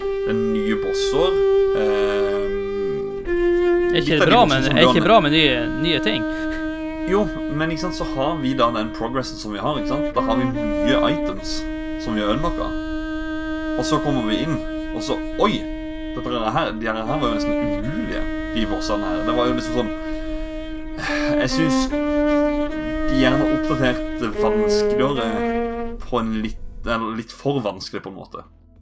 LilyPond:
\new Staff \with { instrumentName = "viola" } { \time 4/4 \tempo 4 = 74 g'1 | f'4 dis'2.~ | dis'1 | d'8 c'8 d'4 dis'2~ |
dis'1~ | dis'4 d'4 dis'2~ | dis'2 d'8 c'8 d'4 | dis'2 gis4 ais4 | }